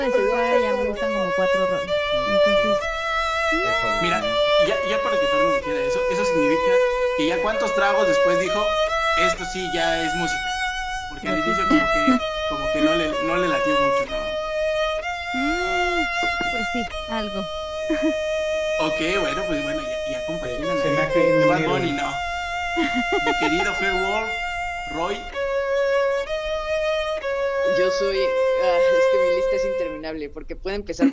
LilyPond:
\new Staff \with { instrumentName = "violin" } { \time 4/4 \tempo 4 = 64 b'4 cis''4 d''4 e''4~ | e''8 d''8 cis''4 b'2 | cis''4 dis''8 e''8 fis''2 | e''4 dis''4 cis''4 dis''4 |
f''2 dis''2~ | dis''2 cis''8 c''8 f''4~ | f''2. cis''4 | dis''4 cis''4 c''2 | }